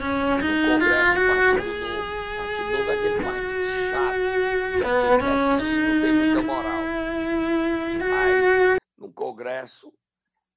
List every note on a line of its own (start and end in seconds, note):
0.00 0.40 C#4
0.40 0.80 D#4
0.80 1.16 F4
1.16 1.56 F#4
1.59 3.19 G#4
3.22 4.82 F#4
4.83 5.20 B3
5.20 5.58 C#4
5.58 6.38 D#4
6.40 8.00 E4
8.00 8.78 F#4